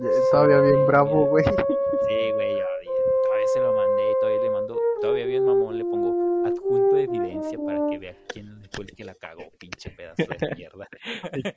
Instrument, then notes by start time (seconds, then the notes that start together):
horn
0.00 C5
0.96 C#5
2.86 C5
4.72 A#4
4.96 G#4
5.21 G4
5.68 F4
6.61 G4
7.06 F4
7.32 D#4
7.56 D4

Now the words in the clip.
Todavía bien bravo, güey. Sí, güey, yo todavía se lo mandé, todavía le mando, todavía bien mamón le pongo adjunto de evidencia para que vea quién fue el que la cagó, pinche pedazo de mierda.